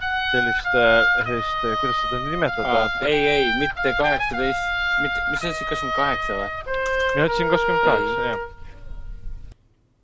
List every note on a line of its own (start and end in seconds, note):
0.00 0.62 F#5
0.64 1.25 F5
1.25 2.46 D#5
2.46 3.08 F5
3.11 3.73 G5
3.76 4.03 F5
4.03 4.18 G5
4.18 4.33 G#5
4.33 5.40 F5
5.40 6.64 D#5
6.66 7.27 C5
7.27 8.50 A#4